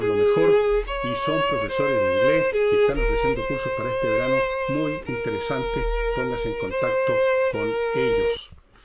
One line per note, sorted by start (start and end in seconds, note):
0.00 0.83 G#4
0.86 1.69 C#5
1.69 2.52 C5
2.52 2.94 G#4
2.94 3.36 A#4
3.36 5.02 C5
5.05 6.70 A#4
6.70 7.53 C5
7.53 8.36 A#4